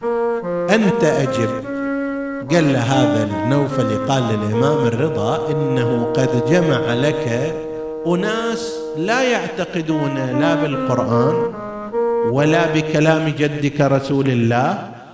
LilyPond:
\new Staff \with { instrumentName = "bassoon" } { \time 4/4 \tempo 4 = 146 ais4 f4 ais4 c'4 | cis'2 cis4 d'4 | dis'4 c'4 gis4 ais4 | dis1~ |
dis1~ | dis1 | dis'4 d'4 c'4 ais4 | gis4 ais4 dis2 | }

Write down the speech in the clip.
أنت أجب. قال هذا النوفلي قال للإمام الرضا إنه قد جمع لك أناس لا يعتقدون لا بالقرآن ولا بكلام جدك رسول الله